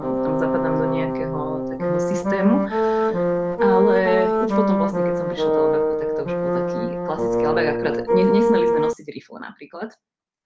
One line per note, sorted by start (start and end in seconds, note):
0.00 1.78 C3
1.78 2.23 F3
2.23 2.67 G3
2.69 3.12 A3
3.12 3.57 F3
3.57 4.01 A#3
4.03 4.48 A3
4.48 4.91 G3
4.91 5.35 F3
5.35 6.24 D#3
6.24 7.14 F3
7.15 8.05 A#2
8.06 8.93 A#3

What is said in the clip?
tam zapadám do nejakého takého systému. Ale už potom vlastne, keď som prišla do labaku, tak to už bol taký klasický labak, akurát nesmeli sme nosiť rifle napríklad.